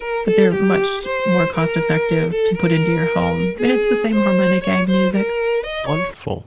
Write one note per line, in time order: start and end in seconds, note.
0.00 0.26 A#4
0.26 0.51 A4
0.51 1.02 G4
1.03 1.53 C5
1.53 2.30 A#4
2.31 2.53 A4
2.53 3.56 A#4
3.58 4.09 G#4
4.12 4.61 C5
4.61 4.86 C#5
4.87 5.13 C5
5.13 5.63 A#4
5.63 5.85 D#5
5.85 6.11 C#5